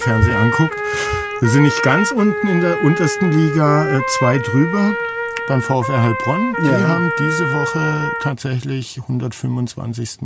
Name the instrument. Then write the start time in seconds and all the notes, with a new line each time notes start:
trumpet
0.00 A#4
0.70 G#4
1.43 A#4
2.17 G#4
3.65 G4
3.98 C5
4.33 A#4
5.81 C5
6.53 A#4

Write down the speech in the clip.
Fernsehen anguckt. Wir sind nicht ganz unten in der untersten Liga, äh, zwei drüber beim VfR Heilbronn. Die ja. haben diese Woche tatsächlich 125.